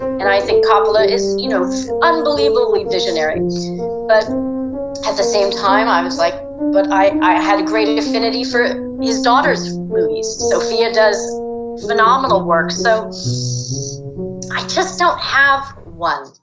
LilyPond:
\new Staff \with { instrumentName = "tuba" } { \time 4/4 \tempo 4 = 127 c'8 b8 a4 g4 c'4 | ais4 a4 ais4 f4 | ais4 c'4 cis'4 ais4 | c'4 cis'4 d'4 dis'4~ |
dis'8 d'8 c'4 b4 c'4 | f4 a4 ais2~ | ais4 gis8 fis8 f4 fis4 | b,4 cis4 fis2 | }